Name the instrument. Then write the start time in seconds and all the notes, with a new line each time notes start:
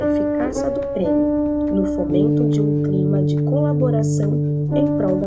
tuba
0.00 D4
0.54 C#4
1.03 D4
2.08 D3
4.71 D4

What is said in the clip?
eficácia do prêmio no fomento de um clima de colaboração em prol da